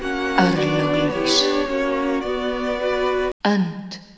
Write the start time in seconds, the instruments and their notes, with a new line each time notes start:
0.00 cello A#3, viola C#4, violin F#4 F#5
0.54 cello B3, viola D4, violin D5
1.09 viola E4, violin G4 C#5
1.39 viola D4
1.66 cello A#3, viola C#4, violin F#4
2.20 cello B3, viola B3, violin D5
2.80 viola F#4, violin B4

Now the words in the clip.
örlöglausa. Önd